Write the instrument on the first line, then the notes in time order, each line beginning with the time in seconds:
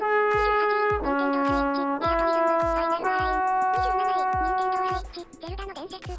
trombone
0.00 G#4
1.04 C#4
2.01 E4
3.03 F#4